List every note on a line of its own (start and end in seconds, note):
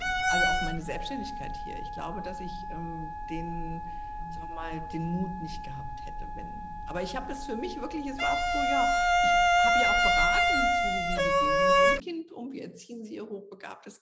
0.00 0.79 F#5
0.79 8.19 G#5
8.19 11.17 F5
11.17 11.97 C#5